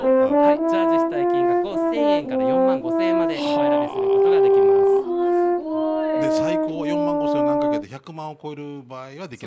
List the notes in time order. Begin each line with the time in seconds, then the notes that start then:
0.01 C4
0.29 D4
0.56 E4
1.10 F4
1.71 E4
1.94 D4
2.24 C4
2.80 E4
3.34 D4
3.93 G4
5.04 F4
5.60 D#4
6.73 D4